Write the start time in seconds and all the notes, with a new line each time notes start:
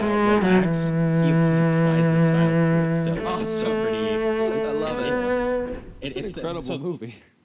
0.00 G#3
0.41 F#3
0.61 E3
3.18 A3
4.88 B3